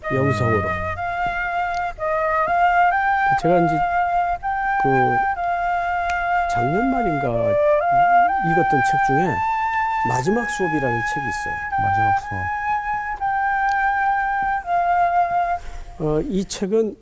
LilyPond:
\new Staff \with { instrumentName = "flute" } { \time 4/4 \tempo 4 = 123 dis''2 f''2 | dis''4 f''4 g''4 f''4~ | f''4 g''2 f''4~ | f''2. d''4 |
f''4 g''2 a''4~ | a''4 gis''2. | g''4 gis''2 g''4~ | g''2 f''2 | }